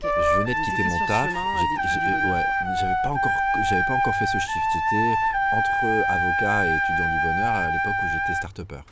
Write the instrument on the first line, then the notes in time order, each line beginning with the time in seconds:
flute
0.02 D5
0.44 A5
1.33 A#5
1.76 G5
2.63 F#5
3.14 G5
4.46 A5
5.33 G5